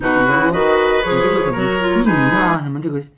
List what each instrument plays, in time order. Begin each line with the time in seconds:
0.00 bassoon B2, clarinet D#4, oboe F#4, flute B4
0.27 bassoon C#3, clarinet E4
0.51 bassoon D#3, clarinet F#4, oboe B4, flute D#5
1.02 bassoon F3, clarinet G#4, flute C#5
1.52 bassoon F#3, clarinet F#4, oboe A#4
1.80 clarinet F4
2.03 bassoon G#3, clarinet D#4, oboe G#4, flute B4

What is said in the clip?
就比如说你这个怎么命名啊，什么这个